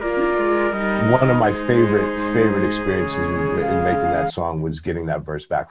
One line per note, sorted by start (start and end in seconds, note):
0.00 0.37 A#3
0.00 0.74 F4
0.00 1.43 A#4
0.00 0.72 D5
0.37 0.72 G#3
0.72 1.07 G3
0.72 2.88 D#4
0.72 1.43 D#5
1.08 1.43 D#3
1.43 2.15 G#3
1.43 4.29 G#4
1.43 2.85 C5
2.15 2.86 G#2
2.85 4.30 C#3
2.85 4.30 G#3
2.85 3.57 C#5
3.60 4.30 F5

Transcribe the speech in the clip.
one of my favorite favorite experiences in making that song was getting that verse back